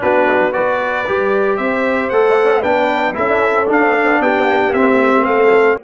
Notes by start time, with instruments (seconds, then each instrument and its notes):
0.00 tuba B3, trombone D4, horn F#4, trumpet B4
0.52 trombone F#4, horn B4, trumpet D5
1.07 tuba G3, trombone G4
1.57 tuba C4, horn C5, trumpet E5
2.09 tuba A3, trombone A4, trumpet F#5
2.60 tuba B3, trombone D4, horn B4, trumpet G5
3.13 tuba C#4, trombone E4, horn A4, trumpet E5
3.68 tuba D4, trombone D4, trumpet F5
4.20 tuba B3, horn G4, trumpet G5
4.73 tuba C4, trombone C4, trumpet E5
5.24 tuba A3, horn A4, trumpet F5